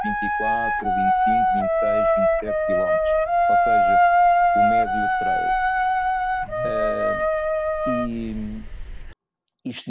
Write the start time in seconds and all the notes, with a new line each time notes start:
0.00 G#5
0.82 F#5
1.60 E5
2.44 D#5
3.25 F5
4.84 F#5
6.48 D#5